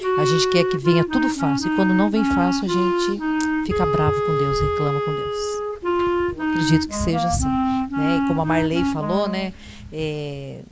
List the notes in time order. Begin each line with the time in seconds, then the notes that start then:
0.00 F#4
0.82 F4
1.06 D#4
1.35 C#4
1.59 D#4
2.11 C#4
2.65 F4
3.16 D#4
3.67 G#4
5.82 F4
6.35 D#4
6.86 G#3
7.11 A#3
7.38 C4
7.88 C#4
8.40 D#4
8.71 C#4
8.95 G#3